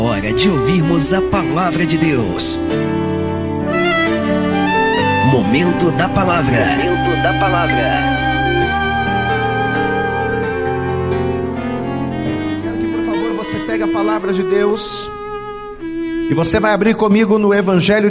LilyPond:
\new Staff \with { instrumentName = "viola" } { \time 4/4 \tempo 4 = 114 d'8 fis'8 g'8 cis'8 fis'8 e'8 dis'4 | e'2. f'8 e'8 | d'4 c'2. | cis'4 dis'2 cis'8 dis'8 |
f'8 g'8 gis'2. | fis'2 b8 cis'8 dis'4 | e'4. dis'8 e'4 fis'4 | gis'2 e'2 | }